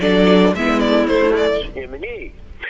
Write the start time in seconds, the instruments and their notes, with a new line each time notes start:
0.00 cello F#3, viola D4, violin A4 D5
0.54 cello G#3, viola B3, violin E4 E5
0.79 violin D5
1.07 cello A3, viola A3, violin C5
1.36 violin D5